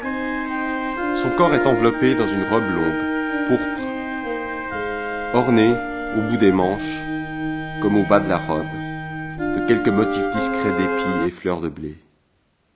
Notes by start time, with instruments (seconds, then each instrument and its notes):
0.00 tuba C4, viola D#4, trumpet C5, clarinet G#5
0.48 clarinet G5
0.96 tuba D4, viola F4, clarinet F5
1.43 trumpet A#4
1.90 viola D#4, tuba D#4, clarinet G5
3.29 tuba D4
3.77 tuba C4, trumpet C5
4.23 tuba A#3
4.69 tuba G#3, clarinet F5
5.65 tuba A#3, viola D4, trumpet A#4
6.57 tuba D#3, viola D#4, clarinet G5
9.37 tuba D4, viola F4, clarinet F5
9.86 viola G4
10.33 tuba C4, viola G#4, trumpet C5